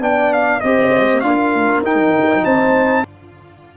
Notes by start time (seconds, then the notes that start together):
0.00 B3 D4 D5 G5
0.33 F5
0.60 C4 G4 C5 D#5
1.20 D4 F4 F5
1.26 A#4
1.82 D#4 G5
2.43 C4 C5 A5